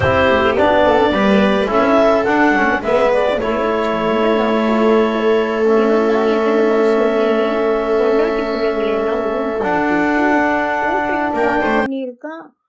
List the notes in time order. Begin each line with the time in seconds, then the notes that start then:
0.00 C4 E4 G4 C5
0.56 B3 D4 D5
0.84 A4
1.12 G3 G4 B4
1.67 C#4 E4 A4 E5
2.25 D4 F#5
2.55 C#4
2.82 G#3 B3 B4 E5
3.13 D5
3.39 A3 E4 A4 C#5
5.63 C#4 E5
9.61 D4 F#5
11.32 A#3 A#4 G5
11.61 A3 C5